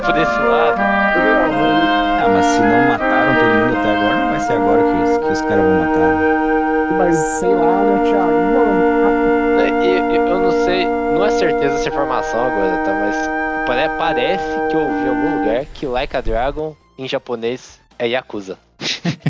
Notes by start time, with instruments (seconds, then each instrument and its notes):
0.00 bassoon G#3, clarinet A#3, oboe F4, flute D5
0.40 bassoon A#3
0.75 bassoon G3, oboe G4, flute D#5
1.13 bassoon C4, clarinet D#4
1.50 bassoon G#3, oboe C5, flute F5
2.20 bassoon A#3, clarinet D4, oboe A#4
2.61 oboe G#4
2.96 bassoon C4, clarinet D#4, oboe G4, flute D#5
3.33 bassoon A#3
3.70 bassoon G#3, oboe C5, flute F5
4.45 bassoon A#3, clarinet D4, oboe A#4
5.19 bassoon D#3, clarinet D#4, flute G5
7.41 bassoon A#3, clarinet D4, flute F5
11.88 clarinet D#4, bassoon D#4, flute G5
14.10 bassoon D#3
14.84 clarinet D4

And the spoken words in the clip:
por esse lado. entendeu? Ah, mas se não mataram todo mundo até agora, não vai ser agora que os, que os caras vão matar, né? Mas sei lá, né, Thiago? Não vou Né, E, eu não sei, não é certeza essa informação agora, tá? Mas parece que eu ouvi em algum lugar que Like a Dragon em japonês é Yakuza.